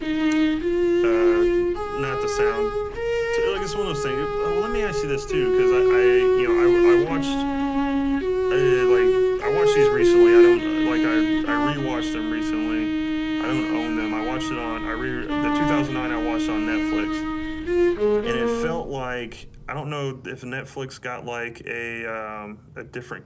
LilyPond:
\new Staff \with { instrumentName = "viola" } { \time 4/4 \tempo 4 = 102 dis'4 f'2 gis'4~ | gis'4 ais'4 gis'2~ | gis'4 fis'2 f'4 | cis'2 fis'2 |
gis'4 f'4 dis'4. d'8 | dis'1~ | dis'2 d'4 dis'4~ | dis'2 f'8 gis8 ais4 | }